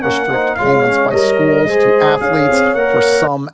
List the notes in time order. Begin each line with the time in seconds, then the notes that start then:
0.00 A#3 C#4 A#4 F#5
0.30 D#4 C5
0.55 G#3 F4 C#5 F5
0.85 C#4
1.09 G3 A#4 D#5
1.64 G#3 G#4 C5
2.20 C#4 C#5 F5
2.49 C4
2.73 A#3 A#4 F#5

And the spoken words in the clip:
restrict payments by schools to athletes for some